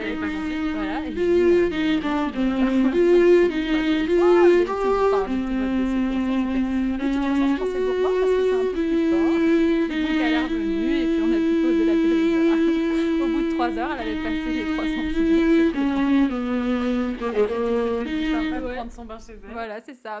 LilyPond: \new Staff \with { instrumentName = "viola" } { \time 4/4 \tempo 4 = 103 dis'2 f'4 dis'8 d'8 | c'4 f'4 dis'4 f'4 | g'4 c'2. | cis'4 fis'2 e'4~ |
e'4 dis'4 e'2~ | e'1 | dis'2 e'4 cis'4 | b4. ais16 gis16 ais4 dis'4 | }